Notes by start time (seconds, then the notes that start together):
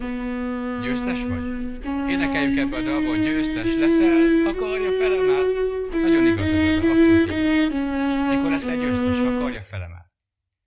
0.00 B3
1.84 C#4
2.72 D#4
3.63 E4
4.53 F#4
5.92 E4
6.39 D#4
6.81 E4
7.29 D#4
7.70 C#4
8.62 B3